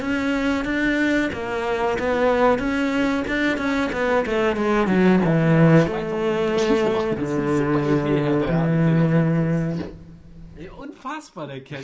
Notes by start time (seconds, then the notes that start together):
0.00 C#4
0.64 D4
1.33 A#3
1.98 B3
2.58 C#4
3.27 D4
3.57 C#4
3.92 B3
4.25 A3
4.56 G#3
4.87 F#3
5.24 E3
5.86 A3
7.17 D3
8.48 E3